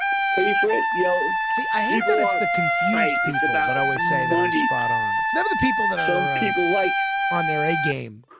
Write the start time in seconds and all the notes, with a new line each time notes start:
0.00 G5
0.68 A5
2.00 F5
3.32 G5
3.98 A5
5.95 G5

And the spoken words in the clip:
pay for it, you know. See, I hate that it's the confused right. People that always say that I'm spot on. It's never the people that Some are uh, people like on their A game.